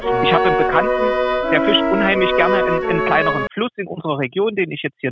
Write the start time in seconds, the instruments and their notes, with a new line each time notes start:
0.00 bassoon A#3, clarinet F#4, oboe C#5, flute F#5
0.70 bassoon B3, oboe B4, flute D#5
1.42 bassoon C#4, clarinet E4, flute E5
1.75 oboe A#4
2.09 bassoon B3, clarinet F#4, oboe B4, flute D#5
2.81 bassoon A3, oboe C#5, flute C#5
3.13 bassoon G#3, clarinet G#4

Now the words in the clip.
Hm. Ich habe einen Bekannten, der fischt unheimlich gerne in, in kleineren Fluss in unserer Region, den ich jetzt hier